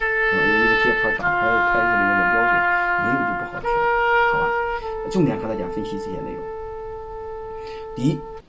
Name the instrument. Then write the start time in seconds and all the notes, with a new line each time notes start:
oboe
0.00 A4
1.20 F4
3.63 A#4
4.81 A4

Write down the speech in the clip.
是吧？有一个节拍打拍拍子的那个标准，没有就不好调，好吧？重点和大家分析这些内容。第一，